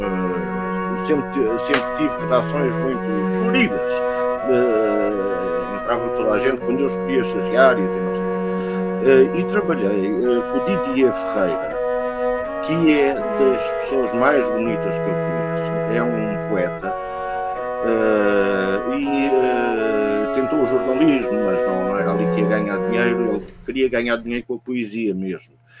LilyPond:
<<
  \new Staff \with { instrumentName = "flute" } { \time 4/4 \tempo 4 = 82 cis''2 dis''4 cis''4~ | cis''4 dis''4 e''4 dis''4~ | dis''4 cis''2.~ | cis''2 dis''4 e''4 |
dis''4. e''16 fis''16 e''4 dis''4 | e''2. fis''4 | dis''2 fis''4 e''4~ | e''4 dis''4 cis''2 | }
  \new Staff \with { instrumentName = "horn" } { \time 4/4 ais'2 b'2 | ais'4 b'4 cis''4 b'4 | fis'1~ | fis'1~ |
fis'2 b'2~ | b'2. cis''4 | b'2 gis'2 | fis'2 gis'4 fis'4 | }
  \new Staff \with { instrumentName = "trombone" } { \time 4/4 fis'2. gis'4 | fis'1 | b4 ais2.~ | ais2 b4 cis'4 |
b4 cis'4 gis'4 fis'4 | gis'2. fis'4~ | fis'2 dis'4 cis'4~ | cis'4 b2 ais4 | }
  \new Staff \with { instrumentName = "cello" } { \time 4/4 fis2 b4 e4 | fis4 b4 ais4 b4 | b,4 fis2.~ | fis2 b4 ais4 |
b4 ais4 gis8 ais8 b4 | e2. ais4 | b2 c'4 cis'4 | ais4 b4 f4 fis4 | }
>>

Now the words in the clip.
Eh, sempre, sempre tive redações muito floridas. Eh, entrava toda a gente quando eu escolhia estagiários e não sei o quê. E trabalhei com o Didier Ferreira, que é das pessoas mais bonitas que eu conheço. É um poeta. Uh, e uh, tentou o jornalismo, mas não, não era ali que ia ganhar dinheiro, ele queria ganhar dinheiro com a poesia mesmo